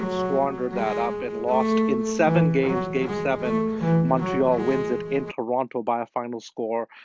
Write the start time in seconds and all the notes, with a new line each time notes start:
0.00 F#3
0.76 G#3
1.52 A3
2.25 E3
2.68 F#3
3.07 G#3
3.43 A3
3.81 E3
4.19 F#3
4.57 G#3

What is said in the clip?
and squandered that up and lost in seven games. Game seven, Montreal wins it in Toronto by a final score